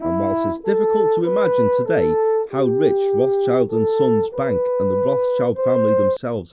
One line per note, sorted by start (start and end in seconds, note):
0.00 0.61 E4
0.64 1.23 A4
1.23 1.85 B4
1.85 2.47 A4
2.51 3.68 G4
3.68 4.30 A4
4.32 5.55 B4
5.55 6.17 C5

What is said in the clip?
and whilst it's difficult to imagine today how rich Rothschild and Sons Bank and the Rothschild family themselves